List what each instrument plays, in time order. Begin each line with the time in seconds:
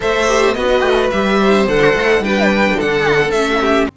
0.00 cello A3, viola A4, violin C5 E5
0.27 viola G4
0.54 cello B3, viola F#4, violin B4 D#5
0.81 cello A3
1.10 cello G3, viola G4, violin E5
1.39 violin C5
1.67 cello D3, viola A4, violin F#5
1.94 cello A3
2.19 cello G3, viola D4, violin B4 G5
2.76 cello D3, violin A4 F#5
3.30 cello A3, viola C#4, violin E5
3.60 violin G4